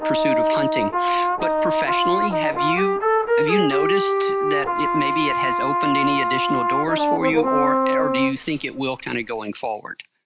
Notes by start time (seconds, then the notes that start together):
0.00 D#4
0.92 F4
1.40 D#4
1.86 F4
2.31 D#4
2.55 F4
2.76 G4
3.01 A4
3.27 A#4
3.48 G#4
3.71 G4
4.66 F4
6.87 D#4
6.97 D4
7.20 C4
7.32 A#3
7.41 C4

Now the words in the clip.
pursuit of hunting. But professionally have you have you noticed that it maybe it has opened any additional doors for you or or do you think it will kind of going forward?